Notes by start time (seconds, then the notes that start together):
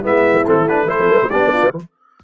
0.00 G#3 B3 E4 E5
0.45 A3 C4 A4
0.68 D4 B4
0.87 E4 A4 C5
1.29 B3 D4 G4 D5
1.52 F4